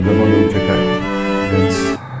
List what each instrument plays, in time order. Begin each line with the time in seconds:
0.00 cello A2, viola C#4, violin E4 A4
0.52 cello F#3, viola D4, violin A4 D5
1.00 cello G3, violin B4 E5
1.50 cello A3, viola C#4, violin A4
1.72 violin G4